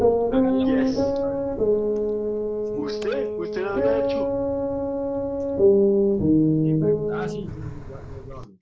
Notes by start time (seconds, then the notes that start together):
0.00 A#3
0.31 C4
0.95 C#4
1.58 G#3
3.75 C#4
5.57 G3
6.20 D#3
6.81 G#3